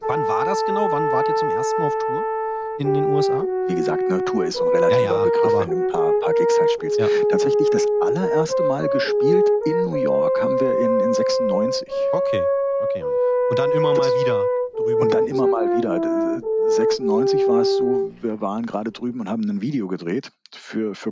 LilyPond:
\new Staff \with { instrumentName = "horn" } { \time 4/4 \tempo 4 = 106 a'1~ | a'4 g'4 fis'2 | b'4 ais'4 fis'8 gis'8 ais'4 | gis'2~ gis'8 ais'8 c''8 cis''8 |
gis'4 ais'8 c''2~ c''8~ | c''4 cis''2 b'4~ | b'2 a'4 g'8 f'8 | e'4 a'4 g'2 | }